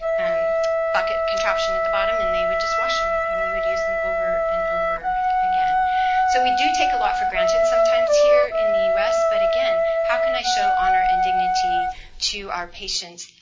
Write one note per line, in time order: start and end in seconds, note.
0.00 5.00 E5
5.01 7.32 F#5
7.33 8.08 E5
8.08 8.46 D5
8.50 10.40 E5
10.40 11.94 F#5